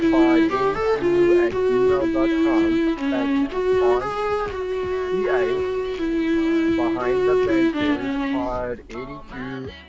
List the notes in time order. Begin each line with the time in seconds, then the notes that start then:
0.00 E4
0.50 G4
0.75 A4
1.00 F4
1.52 F#4
2.00 E4
2.97 C#4
3.52 F#4
4.00 G#4
4.51 F#4
5.98 E4
7.01 F#4
7.48 E4
7.73 D4
7.98 C#4